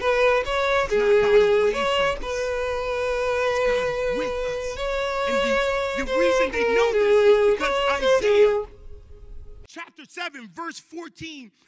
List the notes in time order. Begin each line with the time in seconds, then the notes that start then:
0.00 B4
0.45 C#5
0.89 G#4
1.73 C#5
2.22 B4
4.76 C#5
6.06 C5
6.52 A#4
6.92 G#4
7.59 C#5
8.00 C5
8.21 G#4